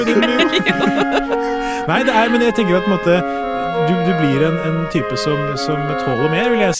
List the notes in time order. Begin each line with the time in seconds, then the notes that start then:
0.00 C4 D#4 G#4 D#5
0.65 C#4 F5
1.26 A#3 A#4 F#5
1.89 C4 D#4 G#4 G#5
2.47 G#3 G#4 C5
3.10 C#4 C#5 F5
3.40 C4
3.72 A#3 A#4
4.02 G#3
4.29 F#3 D#5
4.93 G#3 G#4 C5
5.53 C#4 C#5 F5
5.85 C4
6.15 A#3 A#4 F#5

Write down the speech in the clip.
i din bio? Nei, det er, men jeg tenker at måte, du, du blir en, en type som, som tåler mer, vil jeg